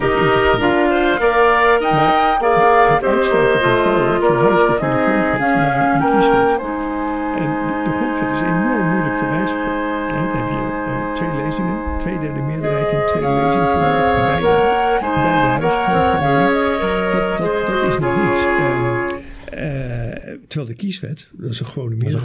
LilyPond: <<
  \new Staff \with { instrumentName = "flute" } { \time 4/4 \tempo 4 = 100 dis''4 f''2 g''4 | f''4 dis''2 d''4 | dis''4 f''4 g''4 gis''4~ | gis''1~ |
gis''1~ | gis''4 dis''4 f''2 | fis''4 gis''4 fis''4 f''8 dis''8~ | dis''2 cis''2 | }
  \new Staff \with { instrumentName = "oboe" } { \time 4/4 ais'4. c''8 d''4 dis''4 | d''4 c''2 ais'4 | gis'2 ais'4 c''4~ | c''1~ |
c''1~ | c''2 cis''2~ | cis''4 c''4 cis''2~ | cis''4 c''4 gis'2 | }
  \new Staff \with { instrumentName = "clarinet" } { \time 4/4 g'4 f'4 ais'2 | gis'4 g'4 f'2 | dis'4 cis'2 dis'4~ | dis'1~ |
dis'1~ | dis'4 gis'2. | ais'4 dis'4 ais'4 gis'4 | ais'4 gis'8 fis'8 f'2 | }
  \new Staff \with { instrumentName = "bassoon" } { \time 4/4 dis'4 d'4 ais4 dis'4 | ais4 c'8 ais8 a4 ais4 | c'4 cis'4 ais4 gis4~ | gis1~ |
gis1~ | gis2 cis'4 c'4 | ais4 gis4 ais8 c'8 cis'4 | fis4 gis4 cis2 | }
>>